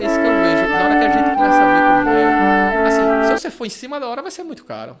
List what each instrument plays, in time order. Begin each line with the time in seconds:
0.00 bassoon C#4, clarinet E4, oboe A4, flute E5
0.67 bassoon D4, clarinet D4, flute F#5
1.05 clarinet C#4
1.33 bassoon B3, clarinet D4, oboe G4, flute G5
2.03 bassoon A3, oboe A4, flute F#5
2.38 bassoon G3
2.70 bassoon A3, clarinet C#4, flute E5
3.07 oboe G4